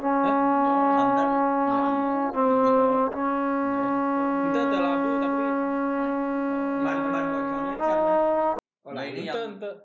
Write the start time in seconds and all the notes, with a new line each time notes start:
0.00 C#4
2.33 C4
3.12 C#4
7.79 D#4